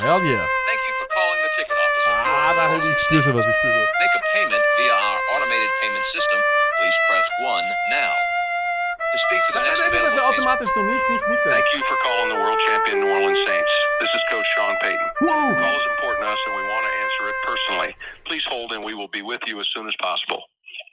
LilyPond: \new Staff \with { instrumentName = "trumpet" } { \time 4/4 \tempo 4 = 107 c''2 dis''4 d''4 | c''4 d''4 dis''4 f''8 dis''8 | d''4 c''2 d''4 | e''4 f''2. |
e''4 d''2 c''4 | d''4 c''8 b'8 a'4 g'4 | d''4 e''2 d''4~ | d''4 c''2. | }